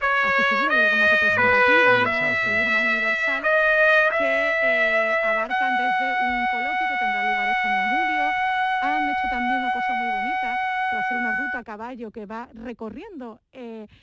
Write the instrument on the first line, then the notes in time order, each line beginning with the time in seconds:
trumpet
0.01 C#5
0.69 D#5
1.37 B4
2.05 E5
3.42 D#5
4.11 E5
5.49 F#5